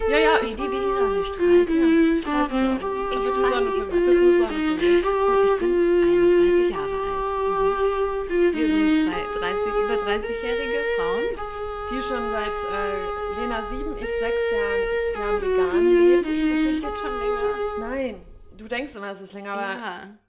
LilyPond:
\new Staff \with { instrumentName = "viola" } { \time 4/4 \tempo 4 = 107 a'4 g'4. f'8 e'4 | d'8 c'8 g'2 f'4 | dis'8 f'8 g'4 f'2 | g'2~ g'8. f'8 dis'8.~ |
dis'16 gis'2 ais'4.~ ais'16~ | ais'16 gis'2.~ gis'8.~ | gis'4 ais'2 gis'8 fis'8 | f'4 dis'4 gis'2 | }